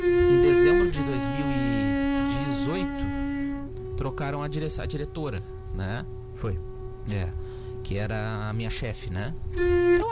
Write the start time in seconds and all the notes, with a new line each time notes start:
0.00 F4
0.95 C#4
3.67 F#4
9.57 F4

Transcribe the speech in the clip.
Em dezembro de 2018, trocaram a, dire a diretora, né? Foi. É. Que era a minha chefe, né? Então